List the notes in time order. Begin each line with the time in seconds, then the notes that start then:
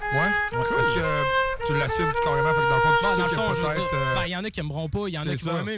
0.00 G#4
0.51 A#4
1.02 C5
1.59 A#4
1.87 A4
2.14 A#4
3.74 C5